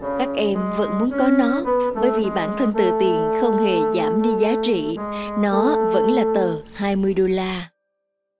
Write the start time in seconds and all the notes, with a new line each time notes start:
0.00 C#3
0.53 G#3
1.08 C#4
1.64 B3
1.95 A3
2.21 G#3
2.73 A3
4.95 G#3
5.50 A3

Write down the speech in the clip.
các em vẫn muốn có nó bởi vì bản thân tờ tiền không hề giảm đi giá trị, nó vẫn là tờ 20 đô la.